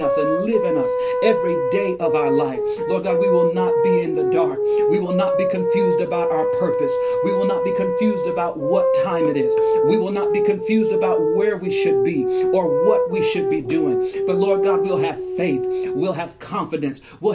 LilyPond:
\new Staff \with { instrumentName = "horn" } { \time 4/4 \tempo 4 = 119 cis''4 b'2. | ais'4 gis'8 ais'8 b'4 ais'4 | fis'4 gis'4 cis''4 ais'4 | b'1~ |
b'4 c''4 b'8 a'4. | gis'4 a'2 g'4 | fis'4 b'4 a'8 g'8 fis'4 | g'2 fis'2 | }